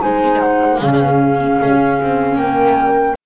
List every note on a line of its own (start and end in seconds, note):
0.00 0.81 G#3
0.00 0.79 D#4
0.00 0.80 C5
0.00 0.40 G#5
0.40 0.79 F#5
0.80 1.60 C#3
0.80 3.15 C#4
0.80 2.38 G#4
0.80 2.37 F5
1.61 2.00 C#4
2.01 2.35 C4
2.35 3.14 A#3
2.35 3.15 A#4
2.35 3.15 G5